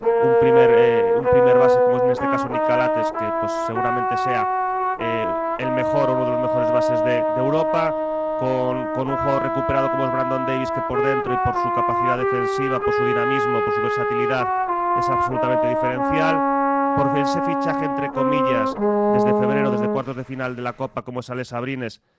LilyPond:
\new Staff \with { instrumentName = "trombone" } { \time 4/4 \tempo 4 = 96 ais2 b4. cis'8 | dis'4 e'4 fis'2 | e'4 dis'2.~ | dis'2~ dis'8 e'4.~ |
e'4. gis'8 fis'8 f'4 g'8~ | g'8 gis'2~ gis'8 fis'8 f'8~ | f'8 dis'4 cis'2~ cis'8~ | cis'4 c'4 gis2 | }